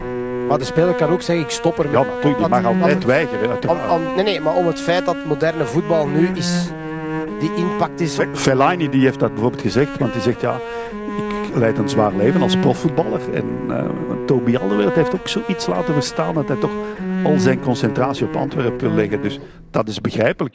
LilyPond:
\new Staff \with { instrumentName = "cello" } { \time 4/4 \tempo 4 = 99 b,4 b4 ais4 b4 | fis4 b4 c'4 cis'4~ | cis'4 ais8 gis8 fis8 f8 dis4 | gis4 cis2. |
cis'8 c'8 ais4 gis4 cis4 | fis4 b,2. | b4 ais4 b8 ais8 gis4 | fis4 cis4 dis8 b,8 e8 cis8 | }